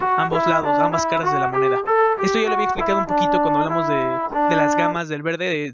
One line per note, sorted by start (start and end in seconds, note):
0.00 0.31 F#4
0.33 0.63 E4
0.63 0.92 D4
0.92 1.23 E4
1.23 1.53 F#4
1.53 1.84 G4
1.86 2.17 A4
2.17 2.46 G4
2.46 2.77 F#4
2.79 3.08 E4
3.08 3.68 D4
3.68 4.30 E4
4.33 4.95 D4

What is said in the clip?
ambos lados, ambas caras de la moneda. Esto ya lo había explicado un poquito cuando hablamos de, de las gamas del verde,